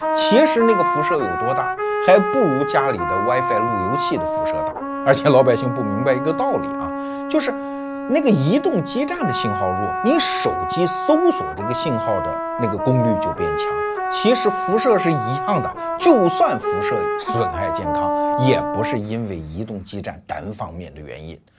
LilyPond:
\new Staff \with { instrumentName = "trombone" } { \time 4/4 \tempo 4 = 101 dis'4 f'4 fis'4 gis'4~ | gis'4 f'2 dis'4 | cis'1~ | cis'2.~ cis'8 fis'8~ |
fis'2.~ fis'8 e'8~ | e'4. dis'4 gis'4 fis'8~ | fis'2~ fis'8 e'8 fis'4 | gis'4 fis'8 e'8 d'2 | }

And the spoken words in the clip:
其实那个辐射有多大，还不如家里的 WiFi 路由器的辐射大。而且老百姓不明白一个道理啊，就是。那个移动基站的信号弱，你手机搜索这个信号的那个功率就变强。其实辐射是一样的，就算辐射损害健康，也不是因为移动基站单方面的原因。